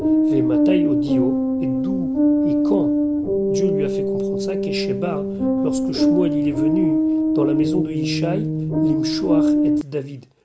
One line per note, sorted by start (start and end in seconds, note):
0.00 0.51 D#4
0.51 1.06 D4
1.07 2.14 C4
2.14 3.23 D4
3.25 5.39 G3
5.39 5.94 C4
5.97 6.52 D4
6.53 7.61 D#4
7.61 8.70 D#3
8.72 9.25 D#4
9.25 9.80 D4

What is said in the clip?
Vematai Odio, et d'où et quand Dieu lui a fait comprendre ça, qu'Esheba, lorsque Shmuel il est venu dans la maison de Yishai, Limshoach et David,